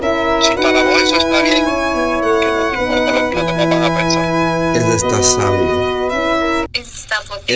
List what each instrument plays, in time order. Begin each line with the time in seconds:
0.00 tuba C#4, horn E4, flute A#4, violin E5
0.55 tuba D#4, horn F#4, flute B4, violin F#5
1.09 horn E4, tuba E4, violin G#5
1.39 tuba D#4
1.65 tuba C#4, flute C#5
1.94 tuba B3
2.21 tuba A3, violin F#5
2.74 tuba B3, horn D#4, flute B4
3.32 tuba E3, horn E4, violin G#5
5.00 tuba B3, horn F#4, violin D#5
6.09 tuba C#4, horn E4, violin E5
6.40 flute A#4